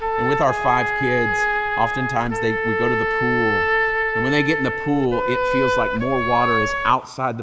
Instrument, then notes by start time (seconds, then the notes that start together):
oboe
0.00 A4
0.46 G#4
2.30 A4
5.10 B4
6.00 C#5